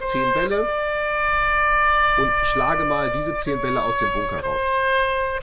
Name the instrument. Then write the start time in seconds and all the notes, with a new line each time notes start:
oboe
0.00 C5
0.50 D5
3.45 C#5
4.42 C5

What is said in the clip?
10 Bälle und schlage mal diese 10 Bälle aus dem Bunker raus.